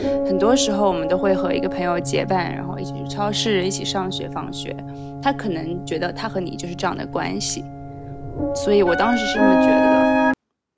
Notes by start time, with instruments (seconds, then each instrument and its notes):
0.00 trombone C#4, tuba C#4, horn G#4, trumpet F5
1.97 tuba C#3
8.38 tuba C#4
8.86 trumpet F#5
9.34 tuba C4, trombone D#4, trumpet G#5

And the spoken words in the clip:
很多时候我们都会和一个朋友结伴，然后一起去超市，一起上学放学。他可能觉得他和你就是这样的关系，所以我当时是这么觉得的。